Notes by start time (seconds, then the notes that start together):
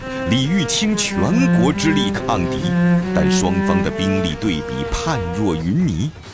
0.01 C4
0.44 A#3
0.88 G#3
1.09 G3
1.29 F3
1.73 G3
2.18 C3
2.60 F3
3.03 F#3
3.44 G3
3.88 A3
4.32 A#3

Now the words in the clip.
李煜倾全国之力抗敌，但双方的兵力对比判若云泥。